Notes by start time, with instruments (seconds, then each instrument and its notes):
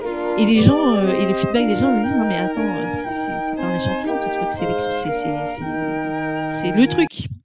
0.00 tuba A#3, horn D4, violin F4, flute A#4
0.53 tuba B3, horn G4, flute D5, violin D5
1.02 tuba C4, violin C5, flute D#5
1.54 tuba D4, horn F4, violin A#4, flute F5
2.03 horn D#4, tuba D#4, flute G5
2.54 horn A#3, tuba D4, flute G#5
3.04 tuba D#4, horn D#4, flute G5
3.55 tuba C4, violin C5, flute G#5
4.04 tuba A#3, violin G4, flute G5
4.55 tuba G#3, violin C5, flute F5
5.05 tuba A#3, horn D4, violin A#4
5.57 tuba D#3, horn D#4, flute G5
6.83 horn F4, flute G#5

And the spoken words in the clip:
et les gens, heu et le feedback des gens nous disent: «Non mais attends, heu, c'est pas un échantillon ton truc, c'est le truc».